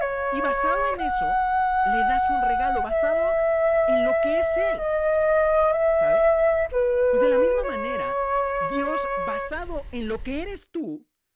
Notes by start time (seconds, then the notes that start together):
0.00 C#5
0.97 F#5
2.87 E5
4.77 D#5
5.72 E5
6.71 B4
7.62 C#5